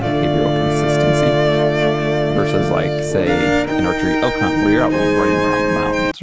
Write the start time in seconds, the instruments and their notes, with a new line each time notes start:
0.00 tuba D3, cello A3, flute F4, violin D5
3.11 tuba D4
3.25 tuba A#3, cello D4, flute A#4, violin F5
3.66 tuba D#4, cello D#4, violin G5
4.53 tuba D#3
4.91 tuba G#3, flute C5, violin G#5
5.92 violin G5